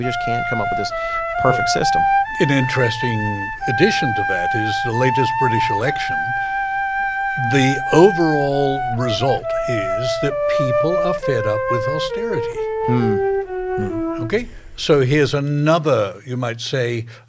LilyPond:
\new Staff \with { instrumentName = "flute" } { \time 4/4 \tempo 4 = 134 f''2 e''4 f''4 | g''4 a''2. | g''2. a''4~ | a''4 g''2.~ |
g''2. fis''4 | e''8 f''16 g''16 e''2 d''4~ | d''4 c''2 ais'4 | a'4 g'4 fis'4 e'4 | }